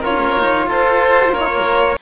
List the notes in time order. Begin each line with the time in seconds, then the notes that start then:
0.00 C#4 F4 A#4 C#5
0.38 D#4
0.67 F4 A4 C5
1.32 A#3 A#4 C#5